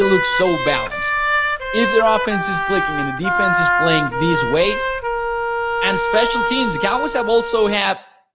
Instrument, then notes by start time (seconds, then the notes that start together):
oboe
0.00 B4
0.44 C5
0.90 D5
1.59 C5
2.05 B4
2.29 G4
3.23 F4
4.10 A#4
4.58 C5
5.02 A#4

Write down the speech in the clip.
look so balanced. If their offense is clicking and the defense is playing this way, and special teams. The Cowboys have also had